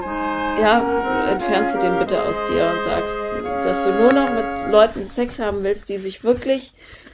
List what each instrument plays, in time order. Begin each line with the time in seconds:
0.00 bassoon G#3, clarinet D#4, oboe C5, flute G#5
0.68 bassoon A#3, clarinet C#4, oboe A#4, flute F#5
1.02 bassoon C4, clarinet D#4
1.37 bassoon C#4, clarinet F4, oboe G#4, flute F5
1.72 clarinet G4, oboe A#4
2.05 bassoon G#3, clarinet G#4, oboe C5, flute D#5
3.42 bassoon C#4, oboe C#5, flute F5